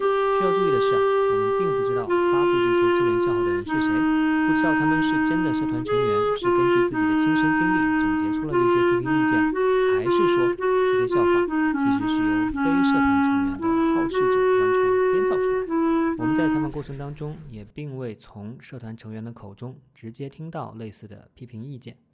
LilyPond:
\new Staff \with { instrumentName = "clarinet" } { \time 4/4 \tempo 4 = 115 g'1 | f'2. dis'4~ | dis'2.~ dis'16 gis'8.~ | gis'16 f'4 dis'2~ dis'8.~ |
dis'16 f'4 dis'4 fis'4 f'8.~ | f'16 fis'4 f'8. dis'8 cis'8 dis'4 | cis'2 e'4 fis'4~ | fis'2 e'4 dis'4 | }